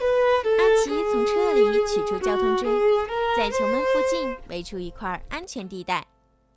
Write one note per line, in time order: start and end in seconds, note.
0.00 0.43 B4
0.43 0.87 A4
0.88 2.21 G#4
2.21 2.64 F#4
2.64 3.08 G#4
3.08 3.51 A#4
3.51 4.39 C5